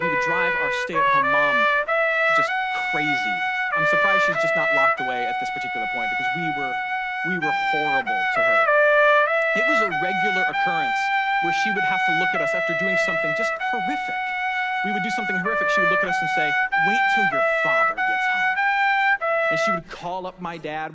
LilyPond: \new Staff \with { instrumentName = "trumpet" } { \time 4/4 \tempo 4 = 97 b'4. cis''8 d''4 e''4 | fis''2 d''4 e''4 | fis''1 | g''4 fis''8 e''8 d''4 e''4 |
fis''4 g''2 fis''4 | e''2 fis''2~ | fis''4 d''4 fis''4 g''4 | e''4 fis''4 g''4 e''4 | }